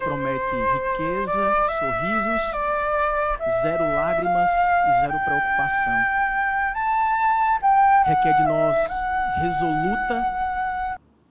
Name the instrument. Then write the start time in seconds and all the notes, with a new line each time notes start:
flute
0.00 C5
1.26 D5
1.68 E5
2.52 D5
3.39 E5
4.23 F5
5.08 G5
6.74 A5
7.62 G5
8.03 F#5
8.45 E5
8.88 F#5